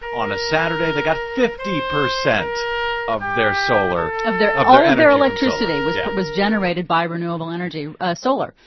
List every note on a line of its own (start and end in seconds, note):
0.01 1.58 A#4
1.58 2.36 C5
2.36 3.15 A#4
3.19 3.95 G4
3.95 4.73 A4
4.73 6.71 A#4